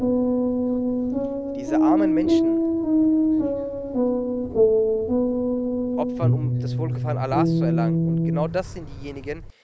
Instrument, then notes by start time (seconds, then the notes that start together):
tuba
0.00 B3
1.11 C#4
1.66 D#4
2.26 E4
2.82 D#4
3.39 C#4
3.94 B3
4.54 A3
5.08 B3
6.21 B2
7.32 E3